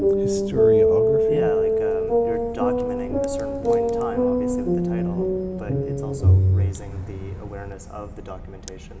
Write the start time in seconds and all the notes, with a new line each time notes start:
0.00 G3
0.55 A3
2.08 A#3
2.58 B3
3.12 C#4
3.64 A#3
4.15 B3
4.65 F3
5.16 F#3
5.68 C#3
6.21 F#2